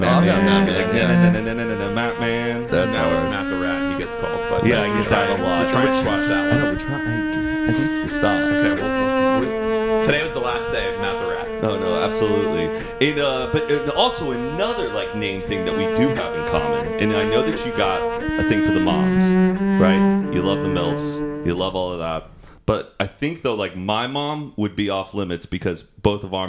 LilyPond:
\new Staff \with { instrumentName = "cello" } { \time 4/4 \tempo 4 = 89 f8 g8 a8 f8 ais2 | c'4 cis'4 ais4 gis8 ais8 | c'4 d'4 dis'2 | d'4 c'4 a4 ais4~ |
ais4 a2 ais4~ | ais2. a4 | ais4 a4 ais4 dis'4 | fis4 g4 d2 | }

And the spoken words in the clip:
Matt oh, I've Man. Matt Man. Like, yeah. no, no, no, no, no, no, no, Matt Man. That's now hard. it's Matt the Rat. He gets called, but yeah, I get try that a lot. We try We're and tr- squash that one. I know we're trying. I, I need to stop. Okay, well, we'll we, today was the last day of Matt the Rat. Oh no, absolutely. And uh, but and also another like name thing that we do have in common, and I know that you got a thing for the moms, right? You love the milfs, you love all of that. But I think though, like my mom would be off limits because both of our